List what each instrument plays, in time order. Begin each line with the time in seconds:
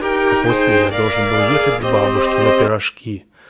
0.00 cello D#4, viola G4, violin A#4 G5
0.46 viola G#4, violin C5
0.89 cello A#3, viola A#4, violin D5 F5
1.38 viola G#4
1.81 cello C4, viola G4, violin C5 D#5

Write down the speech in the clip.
а после я должен был ехать к бабушке на пирожки.